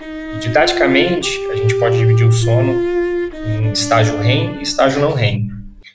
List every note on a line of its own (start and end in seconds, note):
0.00 0.60 D#4
0.61 1.21 F4
1.21 2.41 G4
2.41 3.31 F4
3.32 3.62 D#4
3.62 4.82 D4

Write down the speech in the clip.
e didaticamente, a gente pode dividir o sono em estágio REM e estágio não REM.